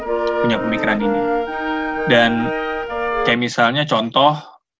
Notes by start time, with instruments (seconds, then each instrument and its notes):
0.00 bassoon A#3, clarinet F4, oboe A#4, flute D5
0.52 bassoon C4, clarinet D#4, flute D#5
0.75 oboe A4
0.96 bassoon A#3, clarinet D4, oboe A#4, flute F5
1.45 bassoon D#4, clarinet D#4, flute G5
1.94 bassoon D#3
2.37 bassoon D#4, clarinet A#4, oboe D#5
2.87 bassoon A#3, oboe D5, flute F5
3.11 clarinet G#4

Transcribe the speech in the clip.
punya pemikiran ini. Dan kayak misalnya contoh